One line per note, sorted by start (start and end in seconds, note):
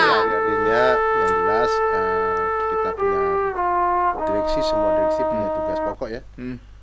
0.00 2.96 A4
2.97 3.55 G4
3.55 4.14 F4
4.18 5.95 D#4